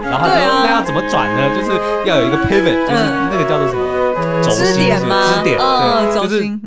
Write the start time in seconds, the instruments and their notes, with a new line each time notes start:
0.00 viola C#4, cello C#4, flute G#4, clarinet F5
0.20 cello C4
0.43 cello A#3, flute A#4, clarinet G5
0.83 cello G#3, viola D#4, flute C5, clarinet G#5
1.66 viola G#4, clarinet D#5
2.05 cello C#4, viola E4, flute C#5, clarinet E5
2.30 clarinet F#5
2.47 cello E4, flute B4, clarinet G#5
2.90 cello A#3, viola C#4, flute C#5, clarinet F#5
3.30 viola F#4, clarinet E5
3.72 cello B3, flute B4, clarinet D#5
4.14 cello E3, viola G#4, clarinet C#5
4.56 cello F#3, viola F#4, flute A#4
4.97 cello B3, flute B4, clarinet D#5
5.40 cello A#3
5.79 cello G#3, viola G#4, clarinet E5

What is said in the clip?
然后他说那要怎么转呢？就是要有一个 pivot，就是那个叫做什么？轴心是支点，对，就是